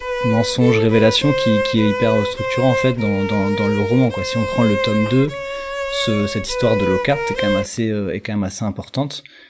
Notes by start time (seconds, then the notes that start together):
0.00 B4
0.59 A4
0.89 B4
1.20 C5
1.75 B4
2.36 C5
2.98 A#4
4.09 C5
5.28 C#5
6.48 B4
7.10 A#4
7.35 C5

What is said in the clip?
mensonge révélation qui, qui est hyper structurant en fait dans, dans, dans le roman quoi. Si on prend le tome 2, ce, cette histoire de Lockhart est quand même assez, euh, est quand même assez importante.